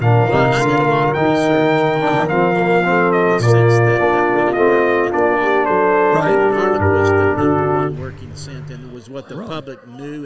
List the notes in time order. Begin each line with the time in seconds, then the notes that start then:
0.00 A#2 D4 A#4 F5
0.30 C3 D#4
0.58 D3 F4
1.13 D#3 D#4 G5
2.00 D4
2.28 F3 C4 F5
2.54 A#3
2.84 C4 A4
3.12 D#5
3.39 A#2 F4 D5
3.45 A#3
3.98 A#3 D4
4.52 A3 C4 D#5
5.10 A#3 D4 D5
5.41 G4
5.65 F#3 A4 C5
6.23 G3 G4 A#4
6.51 F#4 A4
6.79 G2 G4 A#4
7.36 D3 F#4 A4